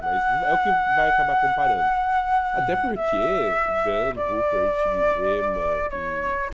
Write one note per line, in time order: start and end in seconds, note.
0.00 2.95 F#5
2.95 4.14 E5
4.16 5.90 D5
5.90 6.49 C#5